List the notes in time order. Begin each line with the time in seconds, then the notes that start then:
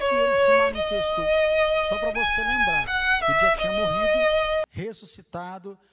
0.00 C#5
0.74 D#5
2.14 G#5
2.86 F#5
3.21 E5
3.57 D#5